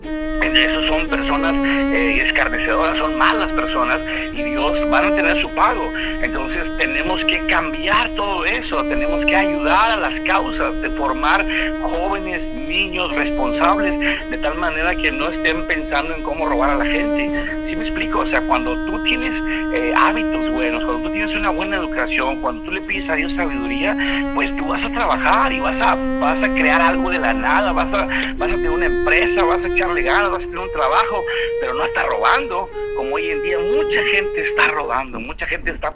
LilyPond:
\new Staff \with { instrumentName = "viola" } { \time 4/4 \tempo 4 = 55 dis'4 cis'4 dis'2 | d'4 dis'2. | d'4 dis'2. | d'4 dis'2 d'4 |
dis'1~ | dis'4 cis'2 c'4~ | c'2 f'2 | ais'2 gis'2 | }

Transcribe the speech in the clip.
Esos son personas eh, escarnecedoras, son malas personas y Dios van a tener su pago. Entonces tenemos que cambiar todo eso, tenemos que ayudar a las causas, de formar jóvenes, niños responsables, de tal manera que no estén pensando en cómo robar a la gente. ¿Sí me explico? O sea, cuando tú tienes eh, hábitos buenos, cuando tú tienes una buena educación, cuando tú le pides a Dios sabiduría, pues tú vas a trabajar y vas a, vas a crear algo de la nada, vas a, vas a tener una empresa, vas a echarle ganas vas a tener un trabajo, pero no está robando como hoy en día mucha gente está robando, mucha gente está